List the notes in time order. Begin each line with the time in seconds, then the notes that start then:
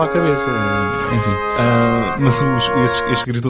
0.00 C#3 G#4 C#5 F5
1.07 G#3 C5 D#5
1.64 F#4
2.19 A#3 F4 A#4 C#5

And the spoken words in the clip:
à cabeça. Eh, Enfim. Ah, mas os, este escritor